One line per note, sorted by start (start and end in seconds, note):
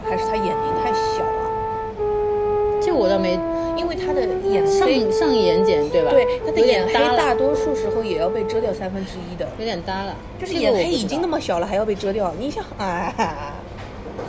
0.02 1.96 A4
1.96 2.93 G#4
2.93 3.92 E4
3.94 4.41 F#4
4.41 4.90 G4
4.92 5.90 A4
5.90 6.39 B4
6.40 8.84 A4
8.84 14.24 B4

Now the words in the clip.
还是他眼睛太小啊？这我倒没因为他的眼，上上眼睑对吧？对他的眼黑大多数时候也要被遮掉三分之一的，有点耷了。就是眼黑已经那么小了，还要被遮掉，你想啊？